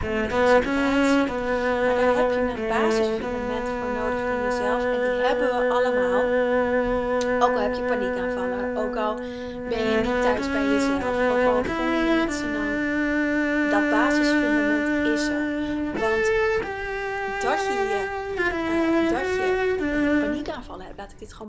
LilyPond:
\new Staff \with { instrumentName = "cello" } { \time 4/4 \tempo 4 = 94 a8 b8 cis'4 b2 | a4 b2.~ | b1~ | b2.~ b16 a8 b16~ |
b16 cis'4 b4 e'4 d'8.~ | d'1~ | d'4 a'4 g'2~ | g'8. f'16 e'4 fis'4 d'4 | }